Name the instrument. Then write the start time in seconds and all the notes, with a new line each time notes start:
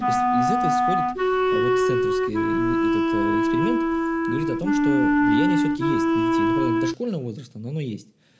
clarinet
0.00 B3
1.15 F#4
2.32 E4
4.62 D4
5.77 E4